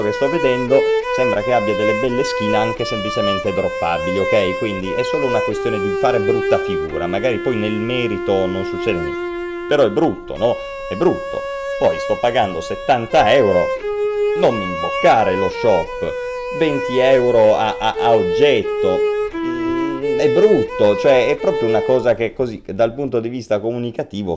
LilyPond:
\new Staff \with { instrumentName = "violin" } { \time 4/4 \tempo 4 = 87 b'4 a'8 b'8 c''4 b'4 | d''4 c''2 b'4 | g'2 f'2~ | f'2. cis''4~ |
cis''2. c''4 | gis'4 cis''4 b'8 ais'8 b'4~ | b'2 a'4 gis'4 | e'4 a'4 b'4 a'4 | }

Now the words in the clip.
che sto vedendo sembra che abbia delle belle skin anche semplicemente droppabili, ok? Quindi è solo una questione di fare brutta figura, magari poi nel merito non succede niente, però è brutto, no? È brutto. Poi sto pagando 70 euro, non mi imboccare lo shop, 20 euro a, a, a oggetto, Mm, è brutto, cioè è proprio una cosa che così dal punto di vista comunicativo